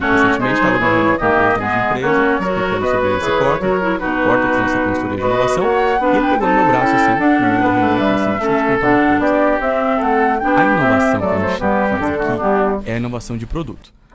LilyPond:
<<
  \new Staff \with { instrumentName = "flute" } { \time 4/4 \tempo 4 = 150 cis''4 c''4 cis''4 dis''4~ | dis''4 cis''2 dis''8 cis''8~ | cis''2 b'2~ | b'4 dis''4 fis''4. g''8 |
a''4 g''4 fis''2 | e''2 fis''4 d''4 | e''4 fis''4 g''4 e''4 | d''8 c''8 b'4 a'4 g'4 | }
  \new Staff \with { instrumentName = "oboe" } { \time 4/4 fis'4 gis'2 g'4 | gis'4 fis'4 ais'4 b'4~ | b'4 ais'4 fis'2~ | fis'4 b'4 cis''4 b'4 |
a'2. b'4~ | b'4 a'2 g'4~ | g'4 a'4 g'2 | a'4 g'4. fis'8 d'4 | }
  \new Staff \with { instrumentName = "clarinet" } { \time 4/4 cis'4 dis'4 e'4 ais4 | b4 cis'4 fis'2 | gis'4 fis'8 e'8 dis'2~ | dis'4 fis'2 d'4 |
dis'4 e'4 d'2~ | d'4 cis'4 d'2 | c'2 d'4 c'4 | a4 b8. c'16 d'8 a8 b4 | }
  \new Staff \with { instrumentName = "bassoon" } { \time 4/4 a4 gis8 fis8 e4 dis4 | gis4 ais4 fis4 b4 | e4 fis4 b,2~ | b,4 b4 ais4 b4 |
c'4 cis'4 d'8 cis'8 b8 a8 | g4 a4 d4 b4 | c'4 a4 b4 c'4 | fis4 g4 d4 g4 | }
>>